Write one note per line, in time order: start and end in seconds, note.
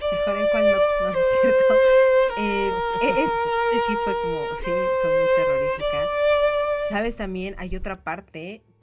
0.00 1.14 D5
1.14 2.29 C5
2.29 4.60 A#4
4.63 5.78 C5
5.80 6.95 D5